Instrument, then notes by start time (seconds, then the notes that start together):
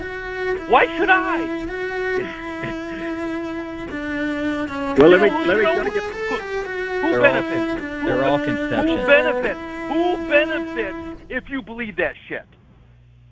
cello
0.00 F#4
0.57 E4
1.68 F#4
2.20 E4
3.90 D4
4.68 C#4
4.99 D4
5.27 E4
5.55 F#4
5.83 G#4
6.12 A4
6.39 G4
6.65 F#4
7.21 E4
7.79 D4
8.87 B3
9.46 E4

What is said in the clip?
Why should I? well, You let me who- let me know you. Who, who benefits? Con- they're who, all Who benefits? Who benefits if you believe that shit?